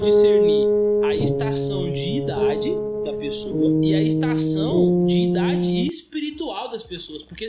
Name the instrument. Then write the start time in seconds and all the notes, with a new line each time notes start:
tuba
0.00 G#3
1.19 C#3
2.34 G#3
3.50 D#3
4.71 F3